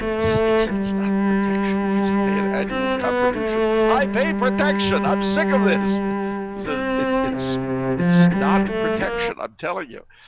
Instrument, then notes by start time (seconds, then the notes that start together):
cello
0.00 A3
0.68 G3
2.69 C4
3.00 B3
3.33 A3
3.98 G3
6.66 C4
7.33 C3
7.98 F3
8.33 G3
8.67 A3
9.02 A#3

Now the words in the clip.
He says, "It's it's not protection. You just pay an annual contribution. I pay protection. I'm sick of this." He says, "It's it's." It's not protection, I'm telling you.